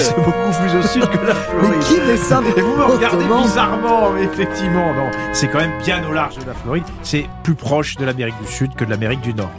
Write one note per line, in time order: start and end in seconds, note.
0.00 0.50 A#3
0.00 1.45 A#4
0.00 1.48 C#5
0.00 0.98 F5
0.50 0.95 G#3
0.95 1.43 G3
0.95 1.94 D#5
1.45 1.93 A3
1.45 3.40 F4
1.45 2.40 C5
1.94 2.40 F3
1.94 4.35 C#5
2.40 2.89 A#3
2.40 4.34 A#4
2.92 3.39 G#3
3.39 3.86 G3
3.39 6.31 D#4
3.86 4.34 D#3
4.36 6.29 G#3
4.36 6.32 G#4
4.36 6.30 C5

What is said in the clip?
C'est beaucoup plus au sud que la Mais Floride. qui met ça Et vous me regardez bizarrement, mais effectivement. Non, c'est quand même bien au large de la Floride. C'est plus proche de l'Amérique du Sud que de l'Amérique du Nord.